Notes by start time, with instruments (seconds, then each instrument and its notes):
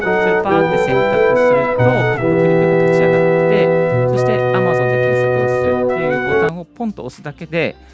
0.00 tuba F#3, trombone D#4, horn A4, trumpet F#5
0.46 tuba E3, trombone B3, horn G4, trumpet G5
0.68 tuba F#3, horn A4
0.88 tuba G3, trombone E4, horn B4
1.12 tuba A3
1.31 tuba B3, trumpet F#5
1.53 trumpet E5
1.75 tuba B2, trombone D#4, trumpet F#5
1.99 horn A4
2.17 tuba E3, trombone B3, horn G4, trumpet E5
3.91 tuba B2, horn F#4
4.15 trumpet D#5
5.64 tuba B3
5.88 trumpet E5
6.09 trumpet F#5
6.29 tuba A3, trombone C#4